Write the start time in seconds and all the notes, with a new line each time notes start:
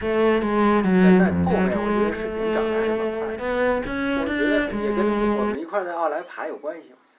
0.01 A3
0.42 G#3
0.84 F#3
1.29 F2
1.50 F#3
1.72 G#3
2.13 A3
3.39 B3
3.86 C#4
4.26 D4
4.71 G#3